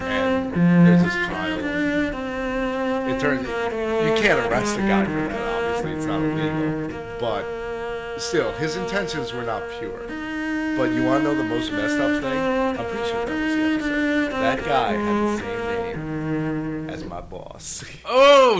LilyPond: \new Staff \with { instrumentName = "cello" } { \time 4/4 \tempo 4 = 113 c'4 f4 f'8 dis'8 d'4 | c'2~ c'8 ais8 a4 | ais8 gis8 g8 dis8 ais4 dis4~ | dis4 ais2.~ |
ais2. dis'4~ | dis'2 d'4 c'4 | ais4 dis'4 d'4 c'8 ais8 | gis4 ais4 dis2 | }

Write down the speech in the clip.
and there's this trial, and it turns you can't arrest a guy for that. Obviously, it's not illegal, but still, his intentions were not pure. But you want to know the most messed up thing? I'm pretty sure that was the episode. That guy had the same name as my boss. oh